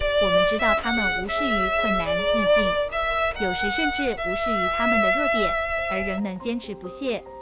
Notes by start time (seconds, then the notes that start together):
0.00 D5
0.59 E5
0.83 F#5
1.28 E5
2.06 D5
2.92 E5
3.35 F#5
4.17 E5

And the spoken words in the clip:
我们知道他们无视于困难逆境，有时甚至无视于他们的弱点，而仍能坚持不懈。